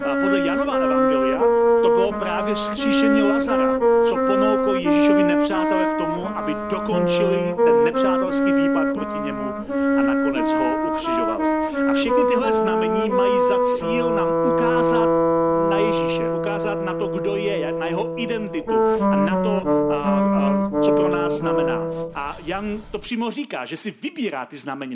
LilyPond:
\new Staff \with { instrumentName = "bassoon" } { \time 4/4 \tempo 4 = 87 cis'4 c'4 ais4 gis4 | cis'4 c'8 ais8 c'4 d'4 | dis'4 gis4 f4 ais8 c'8 | cis'4 gis4 cis'4 dis'4 |
e'8 dis'8 cis'8 b8 a4 b4 | e1~ | e2. a8 g8 | fis8 d8 g4 d4 e4 | }